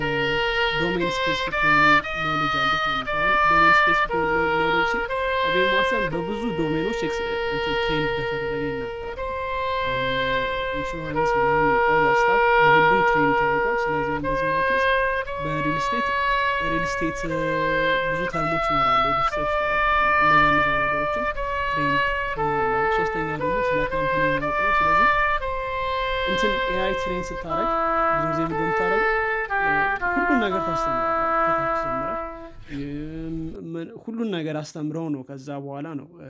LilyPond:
\new Staff \with { instrumentName = "oboe" } { \time 4/4 \tempo 4 = 59 ais'4 c''8 d''8 dis''4 d''4 | ais'4 c''4 ais'2~ | ais'4 c''2 ais'4~ | ais'2 c''4 cis''4~ |
cis''4 c''4 e''4 d''4~ | d''4 cis''4 a'4 b'8 c''8 | d''4 c''2 e'4 | a'4 g'8 f'8 e'2 | }